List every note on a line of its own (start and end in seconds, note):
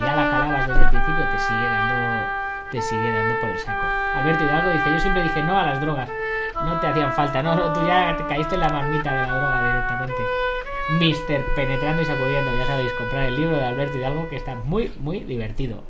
0.00 0.45 D4
0.48 0.68 G4
0.68 0.91 F#4
0.92 2.75 G4
2.75 3.66 A4
3.66 6.06 G4
6.07 6.52 A4
6.53 7.43 E4
7.43 8.35 D4
8.35 8.80 E4
8.80 9.02 A4
9.05 9.27 G4
9.27 10.07 F#4
10.08 10.65 B4
10.65 11.10 C#5
11.10 14.65 B4